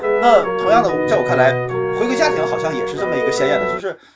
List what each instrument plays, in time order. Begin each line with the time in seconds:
0.00 tuba G#3, trombone B3, horn G#4, trumpet E5
0.42 tuba F#3, trombone A#3, horn F#4, trumpet C#5
0.65 tuba E3
0.84 tuba D#3, trombone B3, trumpet D#5
1.06 tuba C#3
1.27 tuba B2
1.68 tuba F#3, trombone A#3, trumpet C#5
2.96 tuba B3, trombone B3, trumpet D#5
3.18 tuba A3
3.36 tuba G3, horn G4, trumpet E5
3.58 tuba F#3, horn A4